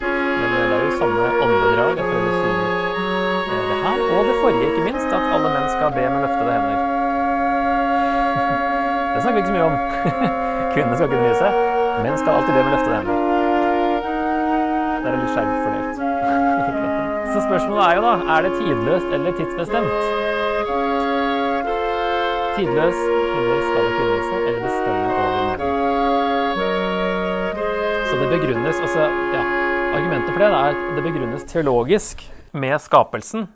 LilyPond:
<<
  \new Staff \with { instrumentName = "flute" } { \time 4/4 \tempo 4 = 61 cis''2 gis''4 ais''4~ | ais''4 gis''8 fis''8 f''2~ | f''2.~ f''16 fis''8.~ | fis''16 gis''4 f''4 fis''4 gis''8.~ |
gis''16 f''8. dis''4 cis''2 | dis''4 f''2 cis''4~ | cis''4 fis''4 f''4 dis''4~ | dis''4 cis''2. | }
  \new Staff \with { instrumentName = "oboe" } { \time 4/4 gis'4 ais'4 cis''2~ | cis''4 dis''4 cis''2~ | cis''1~ | cis''16 c''4 ais'2 gis'8.~ |
gis'1 | c''4 cis''4 c''4 ais'4~ | ais'4. c''8 cis''2 | c''4 gis'2. | }
  \new Staff \with { instrumentName = "clarinet" } { \time 4/4 f'4. fis'8 gis'4. fis'8~ | fis'8 e'8 dis'8 gis'2~ gis'8~ | gis'2.~ gis'16 ais'8.~ | ais'16 dis'4 f'4 dis'4.~ dis'16~ |
dis'16 cis'4~ cis'16 c'8 f'2 | gis'2 a'4 f'4~ | f'4 fis'4 gis'4 ais'4 | gis'8 fis'8 f'2. | }
  \new Staff \with { instrumentName = "bassoon" } { \time 4/4 cis'8 c'8 ais4 f4 fis8 gis8 | ais4 c'4 cis'2~ | cis'2~ cis'16 c'4 ais8.~ | ais16 c'4 d'4 dis'4 c'8.~ |
c'16 cis'8. gis4 cis2 | gis4 cis'4 f'4 ais4~ | ais4 dis'4 cis'4 fis4 | gis4 cis2. | }
>>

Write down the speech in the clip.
Men uh, det er jo samme åndedrag at Paulus sier det her. Og det forrige, ikke minst, at alle menn skal be med løftede hender. Det snakker vi ikke så mye om. Kvinnene skal ikke undervise. Menn skal alltid be med løftede hender. Der er det litt skjevt fordelt. Så spørsmålet er jo da er det tidløst eller tidsbestemt. Tidløs kvinner skal ikke undervise eller bestemme over menn. Så det begrunnes altså, ja, Argumentet for det er at det begrunnes teologisk med skapelsen.